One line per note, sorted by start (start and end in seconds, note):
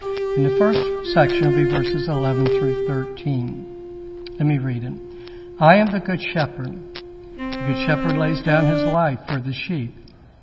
0.01 1.05 G4
1.05 2.10 F4
2.11 3.16 G4
3.16 7.37 F4
7.37 8.42 C4
8.45 8.95 D4